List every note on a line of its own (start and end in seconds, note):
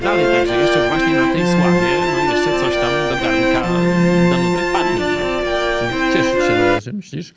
0.00 0.45 A3
0.00 0.91 F4
0.00 0.46 C5
0.00 0.46 F5
0.45 0.91 A#3
0.45 0.91 D5
0.45 1.37 G5
0.91 1.35 C4
0.91 1.37 E4
0.91 2.27 C5
1.35 1.80 F3
1.35 3.18 F4
1.35 2.71 A5
1.80 2.02 F4
2.06 2.25 E4
2.25 2.48 D4
2.25 3.18 D5
2.51 2.71 C4
2.71 3.17 A#3
2.71 3.62 G5
3.18 3.63 C4
3.18 3.65 E4
3.18 4.99 C5
3.62 4.54 F3
3.62 5.91 F4
3.62 5.44 A5
4.55 4.77 F4
4.77 4.97 E4
4.97 5.20 D4
4.97 5.89 D5
5.22 5.43 C4
5.43 5.88 A#3
5.43 6.35 G5
5.91 6.35 C4
5.91 6.32 E4
5.91 6.57 C5
6.32 6.79 D4
6.32 6.78 F4
6.39 6.79 F5
6.57 6.79 B4